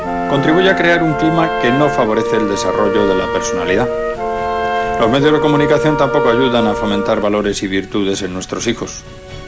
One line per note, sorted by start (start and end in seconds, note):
0.00 1.06 F3
0.00 1.05 C4
0.00 1.03 A4
0.00 2.05 F5
1.05 2.11 A3
1.05 7.22 F4
1.05 2.09 C5
2.05 4.15 A#3
2.05 4.17 A#4
2.05 3.61 D5
3.63 4.15 D#5
4.15 5.18 A3
4.15 5.20 C5
4.15 5.19 F5
5.18 7.22 A#3
5.18 7.22 A#4
5.18 7.22 D5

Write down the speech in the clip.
contribuye a crear un clima que no favorece el desarrollo de la personalidad. Los medios de comunicación tampoco ayudan a fomentar valores y virtudes en nuestros hijos.